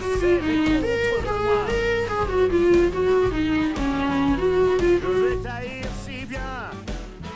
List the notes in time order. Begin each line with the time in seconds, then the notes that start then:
0.00 F#4
0.20 F4
0.40 D#4
0.82 A#4
1.25 G#4
1.66 A#4
2.08 G#4
2.28 F#4
2.50 F4
2.92 F#4
3.31 D#4
3.76 C#4
4.38 F#4
4.80 F4
5.01 F#4